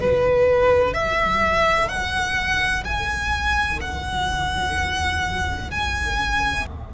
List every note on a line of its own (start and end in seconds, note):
0.00 0.93 B4
0.93 1.88 E5
1.88 2.83 F#5
2.84 3.79 G#5
3.80 5.71 F#5
5.71 6.66 G#5